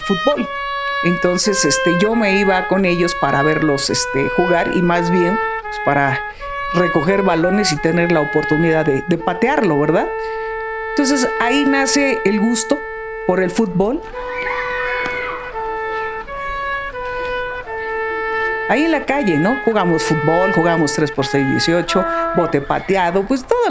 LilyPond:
\new Staff \with { instrumentName = "oboe" } { \time 4/4 \tempo 4 = 85 dis''8 cis''4. c''4 gis'4 | cis''4. b'4. a'4 | gis'4 cis''4 b'8 fis'8 gis'4~ | gis'4 a'2.~ |
a'1 | b'2 a'4 cis''4 | b'4 a'2 gis'4 | a'2 gis'4 e'4 | }